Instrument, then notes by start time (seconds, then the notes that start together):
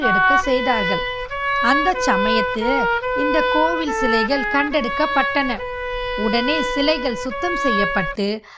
oboe
0.01 F#4
0.42 B4
1.29 C#5
1.93 B4
2.60 A#4
3.01 B4
3.86 A4
4.29 G#4
4.70 C#5
5.57 B4
7.29 C#5